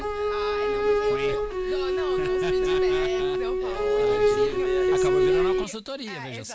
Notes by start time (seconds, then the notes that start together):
0.00 G#4
1.51 F#4
3.74 G#4
4.52 F#4